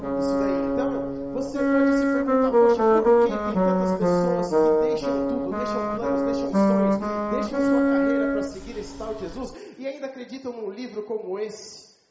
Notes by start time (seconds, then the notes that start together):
0.00 C#3
1.53 C#4
2.25 C4
2.51 A#3
2.77 A3
3.03 A#3
3.28 G#3
3.53 F#3
4.00 F3
4.49 D#3
5.00 C#3
5.50 G#3
6.00 C#3
6.52 G3
6.99 G#3
7.50 C#4